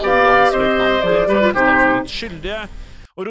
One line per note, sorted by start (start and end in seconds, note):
0.00 0.52 B3
0.00 1.01 G4
0.00 0.52 D5
0.00 0.50 F5
0.50 1.02 C4
0.50 1.27 C5
0.50 1.01 D#5
1.01 1.27 F3
1.01 1.26 G#4
1.01 1.51 D5
1.26 1.52 G3
1.26 1.39 G4
1.26 1.53 B4
1.40 1.53 F4
1.54 2.06 C3
1.54 2.04 D#4
1.54 2.04 G4
1.54 2.05 C5